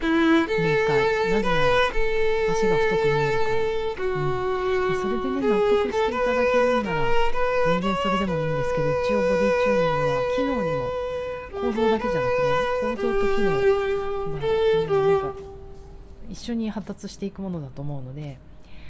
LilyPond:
\new Staff \with { instrumentName = "violin" } { \time 4/4 \tempo 4 = 125 e'4 a'2 b'4 | a'1~ | a'16 fis'2. gis'8.~ | gis'16 a'8 b'4. ais'4 b'8.~ |
b'16 cis''4 b'2~ b'8.~ | b'1 | g'8 a'8 b'2 g'4~ | g'2 a'4 g'4 | }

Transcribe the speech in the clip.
明快。なぜなら足が太く見えるから、うん。まあ、それでね納得していただけるんなら全然それでもいいんですけど一応ボディチューニングは機能にも構造だけじゃなくね構造と機能はもうなんか一緒に発達していくものだと思うので、